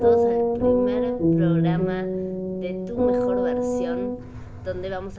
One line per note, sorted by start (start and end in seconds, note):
0.00 0.59 A#3
0.60 1.19 B3
1.19 1.77 E3
1.77 2.95 F#3
2.97 4.16 B3